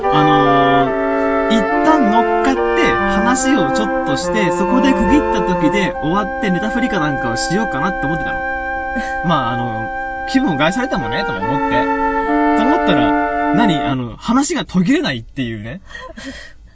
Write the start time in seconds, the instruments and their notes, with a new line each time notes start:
0.00 bassoon B3, clarinet G4, oboe D5, flute G5
0.44 flute F5
0.85 bassoon C#4, oboe A4, flute E5
1.67 bassoon D4, clarinet F4, flute F5
2.12 bassoon A3
2.53 bassoon A#3, oboe D5, flute G5
2.97 bassoon G3
3.35 bassoon C4, clarinet E4, oboe C5
4.20 bassoon F3, clarinet F4, flute A5
4.66 bassoon G3
5.05 bassoon A3
5.51 bassoon F3
5.89 bassoon C4, clarinet E4, flute G5
11.00 oboe A#4
11.38 bassoon C#4, oboe A4, flute A5
12.25 bassoon D4, clarinet D4, flute F5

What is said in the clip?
あのー、一旦乗っかって話をちょっとして、そこで区切った時で終わってネタフリかなんかをしようかなって思ってたの。まあ、あの、気分を害されたもんね、とも思って。と思ったら、何あの、話が途切れないっていうね。